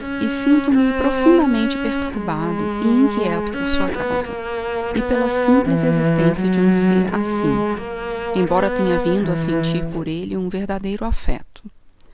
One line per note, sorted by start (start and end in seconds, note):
0.00 0.71 C#4
0.74 1.42 C4
1.42 2.12 C#4
2.13 3.53 G#3
3.53 3.88 C#4
3.94 4.24 B3
4.24 4.95 A#3
4.97 5.65 B3
5.65 6.36 E3
6.37 7.07 F#3
7.09 7.77 G#3
7.77 8.47 A#3
8.47 9.18 B3
9.22 9.92 E3